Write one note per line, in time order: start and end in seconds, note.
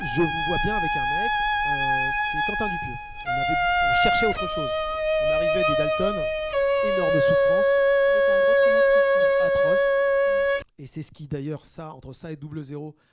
0.00 3.25 G#5
3.25 4.34 F5
4.35 6.53 D#5
6.53 10.62 C#5